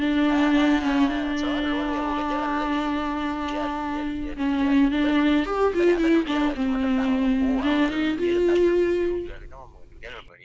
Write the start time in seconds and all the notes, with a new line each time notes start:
0.00 D4
0.82 C#4
1.09 D4
4.36 C#4
4.91 D4
5.46 G4
5.74 F4
5.98 E4
6.27 D4
6.55 C4
7.63 D4
7.90 D#4
8.17 F4